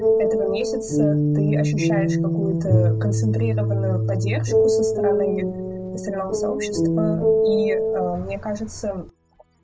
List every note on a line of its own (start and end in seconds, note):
0.00 0.89 A3
0.89 1.77 D3
1.77 2.67 E3
2.68 4.47 A2
4.49 4.94 A3
4.94 5.39 G#3
5.39 6.28 F#3
6.29 6.74 G#3
6.74 7.19 E3
7.20 8.10 A3